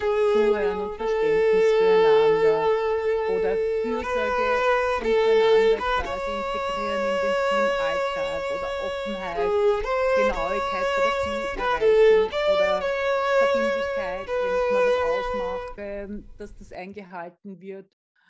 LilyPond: \new Staff \with { instrumentName = "violin" } { \time 4/4 \tempo 4 = 122 gis'2 a'2~ | a'1~ | a'16 b'2 a'4. b'16~ | b'16 cis''2.~ cis''8.~ |
cis''2. gis'4 | c''4 cis''2~ cis''8 b'8 | a'4 d''4 cis''2~ | cis''4 b'2. | }